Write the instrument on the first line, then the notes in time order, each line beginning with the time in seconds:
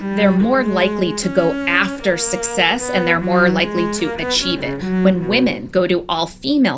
cello
0.00 G3
0.42 G#3
1.22 C#4
1.99 A#3
2.79 B3
3.20 F#3
3.61 G#3
3.99 A#3
4.19 B3
4.40 C#4
4.59 C#3
4.81 F#3
5.20 B2